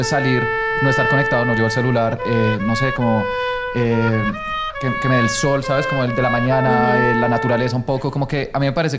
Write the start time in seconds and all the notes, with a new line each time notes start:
0.00 A4
2.18 B4
2.58 C#5
2.99 B4
3.89 A#4
4.11 C#5
4.32 D#5
4.73 C#5
5.62 C5
6.06 C#5
6.49 A4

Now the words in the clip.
de salir, no estar conectado, no llevo el celular, eh, no sé, como... Eh, que, me dé el sol, ¿sabes? Como el de la mañana, la naturaleza un poco, como que a mí me parece